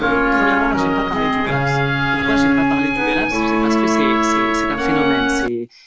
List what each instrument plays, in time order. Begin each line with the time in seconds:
0.00 double bass A#3, clarinet C#4, oboe F4 C#5
0.36 double bass G#3
0.72 double bass F#3, oboe A#4 D#5
1.09 double bass G#3, clarinet C4, oboe G#4
1.46 double bass C#3, clarinet C#4, oboe F5
2.23 double bass C#4
2.55 oboe G#5
2.95 double bass B3, clarinet D#4
3.30 double bass A3, clarinet E4, oboe C#5
3.69 oboe E5
4.75 double bass A#3, clarinet C#4, oboe F#5